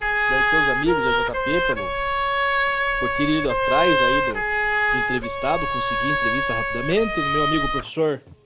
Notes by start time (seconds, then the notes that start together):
0.00 G#4
0.86 A#4
1.33 C5
1.75 C#5
3.48 C5
4.34 G#4
5.22 C#5
6.95 D#5